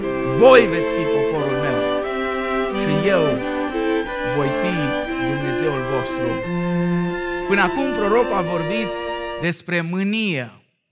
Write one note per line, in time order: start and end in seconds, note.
0.00 0.67 C3
0.00 1.35 E4
0.00 0.67 G4
0.00 1.37 C5
0.67 1.34 A3
0.67 1.35 A4
1.35 2.03 B3
1.35 2.03 D4
1.35 3.71 G4
1.35 2.03 D5
2.03 2.70 C4
2.03 2.69 C4
2.03 2.71 E5
2.69 3.04 G3
2.69 3.03 B3
2.69 3.37 D5
3.07 3.36 A3
3.07 3.40 C4
3.36 3.68 B3
3.36 3.72 D4
3.36 6.41 G5
3.68 4.02 C4
3.68 4.05 E4
3.68 4.05 A4
4.05 5.05 D4
4.05 4.39 D4
4.05 4.39 B4
4.39 4.73 A3
4.39 4.72 C5
4.73 5.08 B3
4.73 5.07 D5
5.05 5.40 C4
5.05 5.39 E4
5.05 7.77 C5
5.40 5.74 D4
5.40 5.73 F4
5.73 6.07 E4
5.73 6.07 G4
6.07 6.41 C4
6.07 6.41 E4
6.42 7.10 F3
6.42 9.44 F4
6.42 8.44 A5
7.10 7.44 F4
7.44 7.78 E4
7.77 8.11 D4
7.77 9.44 D5
8.11 8.44 C4
8.44 9.44 A#3
8.44 9.44 A#5